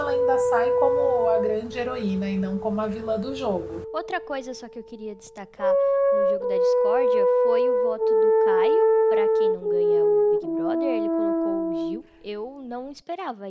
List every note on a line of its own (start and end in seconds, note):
0.00 1.59 B4
1.59 5.59 A4
5.59 6.39 C#5
6.40 7.97 B4
7.97 9.57 A4
9.61 10.41 G#4
10.42 12.02 E4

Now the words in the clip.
ela ainda sai como a grande heroína e não como a vilã do jogo. Outra coisa só que eu queria destacar no jogo da discórdia foi o voto do Caio para quem não ganha o Big Brother, ele colocou o Gil. Eu não esperava